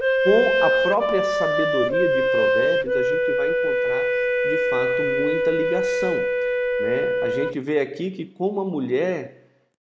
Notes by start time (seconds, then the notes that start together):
0.00 C5
0.98 D5
1.90 C5
2.85 B4